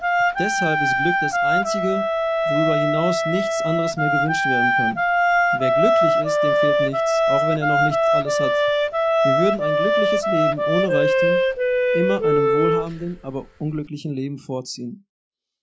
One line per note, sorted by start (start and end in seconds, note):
0.00 0.33 F5
0.34 1.32 G5
1.32 1.64 F5
1.64 3.94 E5
3.96 4.27 F5
4.27 4.93 G5
4.95 5.59 F5
5.59 6.24 E5
6.24 6.90 D5
6.91 7.57 E5
7.60 7.90 F5
7.90 8.23 E5
8.24 8.90 D5
8.91 9.57 E5
9.58 10.21 D5
10.21 10.54 E5
10.56 10.87 D5
10.87 11.53 C5
11.56 12.19 B4
12.19 12.85 A4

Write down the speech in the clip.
Deshalb ist Glück das einzige, worüber hinaus nichts anderes mehr gewünscht werden kann. Wer glücklich ist, dem fehlt nichts, auch wenn er noch nichts alles hat. Wir würden ein glückliches Leben ohne Reichtum immer einem wohlhabenden, aber unglücklichen Leben vorziehen.